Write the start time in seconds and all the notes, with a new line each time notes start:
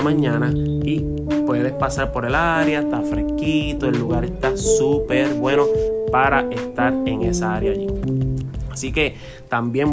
0.00 D3
1.26 D4
1.69 C#4
2.54 D4
3.78 D3
4.04 E3
4.21 F#3
4.41 G3
4.64 A3
5.09 D4
5.49 A3
6.31 B3
6.77 C4
7.18 F3
7.60 G3
8.02 C3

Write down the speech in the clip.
mañana y puedes pasar por el área, está fresquito, el lugar está súper bueno para estar en esa área allí. Así que también